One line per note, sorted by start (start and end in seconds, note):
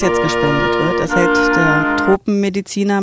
0.00 1.09 A#2
0.00 1.06 F4
0.00 1.08 A#4
0.00 1.07 D5
1.06 1.64 A#3
1.06 2.15 D4
1.06 2.16 F4
1.06 2.16 A#4
1.64 2.16 G#3